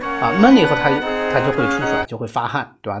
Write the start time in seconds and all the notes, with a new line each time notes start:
0.00 A#3 C#4 C#5 F#5
0.50 B3 D4 B4
1.01 C4 D#4 G#4
1.54 C#4 F5
1.80 D#4 F#5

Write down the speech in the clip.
啊，焖了以后它它就会出水，就会发汗，对吧？